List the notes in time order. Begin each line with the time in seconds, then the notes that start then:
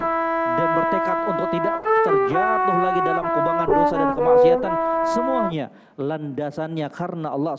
0.00 E4
1.85 A4
2.08 G4
2.33 F#4
3.22 E4
3.70 D4
3.93 C#4
4.16 B3
4.62 E4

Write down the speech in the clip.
dan bertekad untuk tidak terjatuh lagi dalam kubangan dosa dan kemaksiatan semuanya landasannya karena Allah